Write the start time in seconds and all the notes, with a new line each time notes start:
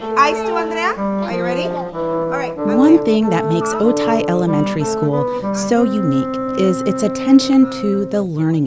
0.00 A3
0.96 G3
1.29 F3
1.91 E3
2.55 D3
3.20 A3
3.82 D3
4.45 G3
4.78 A3
5.10 B3
5.41 G3
5.73 C4